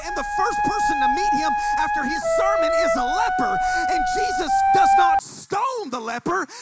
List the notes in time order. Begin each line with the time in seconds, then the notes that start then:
0.00 G#5
2.22 E5
2.95 F#5
4.46 G5